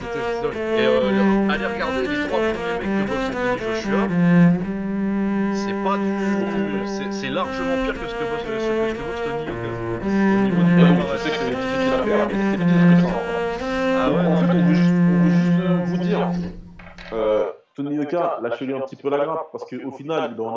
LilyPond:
\new Staff \with { instrumentName = "cello" } { \time 4/4 \tempo 4 = 117 ais4 a4 g4 ais8 c'8 | d'8 a8 ais8 g8 c'8 b8 a8 g8 | f4 g2.~ | g2~ g8 c'4 ais8~ |
ais8 a4 ais4 ais,4 g8~ | g8 f4 ais4 c'4 gis8 | g8 f4 ais4 c'4 f8~ | f1 | }